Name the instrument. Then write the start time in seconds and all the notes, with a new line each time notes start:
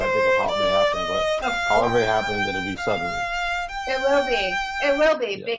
violin
0.00 C5
0.48 D5
0.93 D#5
1.42 F5
1.83 G5
2.77 F5
3.68 G5